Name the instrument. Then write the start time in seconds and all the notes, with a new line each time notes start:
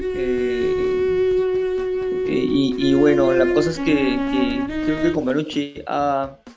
viola
0.00 F#4
2.80 F4
3.75 C#4
4.68 D#4